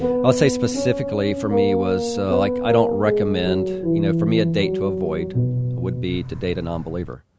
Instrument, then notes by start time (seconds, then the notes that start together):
tuba
0.00 B3
0.74 C#4
1.50 A#3
2.29 B3
2.66 A#3
3.04 G#3
3.44 F#3
3.82 E3
4.59 F#3
5.34 B2